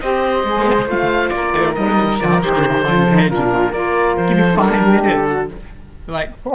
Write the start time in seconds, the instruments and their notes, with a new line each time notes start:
0.00 cello C4, saxophone G4, flute C5, oboe D#5
0.43 cello G#3, saxophone G#4
0.85 cello A3, saxophone F4, oboe F5
1.29 cello A#3, flute A#4, oboe D5
1.53 cello A3
1.74 cello G3, saxophone D#4, oboe D#5
2.19 cello F3, saxophone F4, oboe D5
2.41 cello D#3, saxophone G4, oboe C5
2.81 saxophone F4, flute A4
2.87 cello F3
3.08 saxophone D#4
3.29 cello A#2, saxophone D4, flute F4, oboe A#4
3.70 cello A#3, saxophone F4, flute A#4, oboe D5
4.16 cello F3, oboe C5
4.36 flute A4
4.51 saxophone D#4
4.58 cello G3, saxophone D4, oboe A#4
4.83 flute G4
5.04 cello D3, oboe A4
5.26 flute F#4